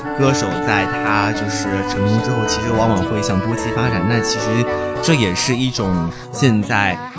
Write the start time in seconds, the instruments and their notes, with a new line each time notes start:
0.00 bassoon D3, clarinet D4, oboe A4, flute F#5
0.89 bassoon D4
1.32 bassoon C#4
1.74 bassoon B3, oboe B4
2.16 bassoon A3
2.61 bassoon G3, clarinet E4, flute E5
3.03 bassoon E3, flute D5
3.49 bassoon A3, oboe A4, flute C#5
4.34 bassoon D3, clarinet F#4, flute D5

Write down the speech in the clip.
歌手在他就是成功之后，其实往往会向多栖发展。那其实这也是一种现在